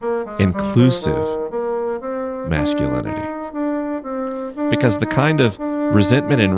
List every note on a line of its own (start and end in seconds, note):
0.01 0.25 A#3
0.25 0.50 G#3
0.52 0.76 G3
0.76 1.00 F3
1.00 1.50 D#3
1.50 2.00 A#3
2.00 2.50 C4
2.54 3.04 D4
3.04 3.52 D#4
3.52 4.02 D4
4.02 4.53 C4
4.55 5.02 D4
5.02 5.52 D#4
5.57 6.56 D4